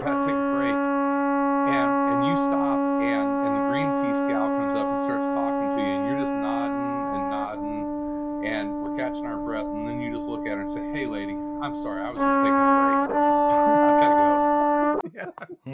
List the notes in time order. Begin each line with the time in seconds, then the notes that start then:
0.00 C#4
7.49 D4
12.16 C#4
13.10 D4